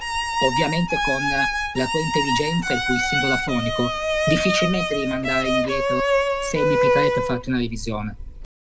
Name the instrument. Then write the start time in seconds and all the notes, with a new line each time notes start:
violin
0.00 A#5
0.88 G#5
1.75 A#5
2.62 F#5
3.48 D#5
5.24 E5
5.44 D#5
5.68 C#5
6.54 B4